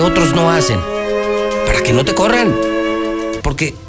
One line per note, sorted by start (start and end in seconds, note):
0.00 0.69 C#4
0.00 0.35 E4
0.00 1.04 C#5
0.00 0.33 E5
0.33 0.69 F#4
0.33 2.03 D#5
0.69 2.04 G#3
0.69 1.71 G#4
1.04 2.05 C5
1.71 2.04 F#4
2.04 3.41 A3
2.04 3.40 E4
2.04 3.41 C#5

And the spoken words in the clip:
otros no hacen, para que no te corran. Porque,